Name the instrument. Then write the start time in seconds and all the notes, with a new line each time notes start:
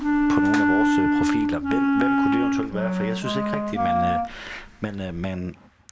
clarinet
0.00 D4
1.60 C#4
2.69 F#3
3.21 G#3
3.74 A#3